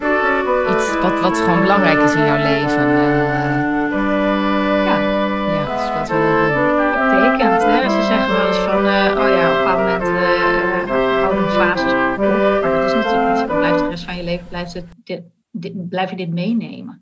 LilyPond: <<
  \new Staff \with { instrumentName = "flute" } { \time 4/4 \tempo 4 = 138 d''2. cis''4 | d''4 e''4 fis''2~ | fis''4 d''2.~ | d''4 e''4 c''4 d''4 |
e''4 f''4 e''4 d''4~ | d''4 e''2 c''4~ | c''4 e''4 d''4 c''4 | d''4 e''4 f''4 d''4 | }
  \new Staff \with { instrumentName = "oboe" } { \time 4/4 a'4 b'2 a'4~ | a'1~ | a'4 b'2.~ | b'2 a'4. g'8~ |
g'4 a'8 b'8 c''2 | b'4 c''4. ais'8 a'4~ | a'4 c''4 b'4 g'4 | b'4 c''2 b'4 | }
  \new Staff \with { instrumentName = "clarinet" } { \time 4/4 fis'2 e'2 | d'4. cis'8 d'2~ | d'1~ | d'4 b4 e'4 d'4 |
c'4. d'8 e'8 c'8 a'4 | g'2. f'4~ | f'4 g'4. f'8 e'4 | g'2 c'4 d'4 | }
  \new Staff \with { instrumentName = "bassoon" } { \time 4/4 d'8 cis'8 b8 a8 gis4 a8 g8 | fis8 d8 a4 d2~ | d4 g2.~ | g4 gis4 a4 b4 |
c'4 a4 g4 fis4 | g4 c'4 c4 f4~ | f4 c4 g4 c4 | g4 c'4 a4 b4 | }
>>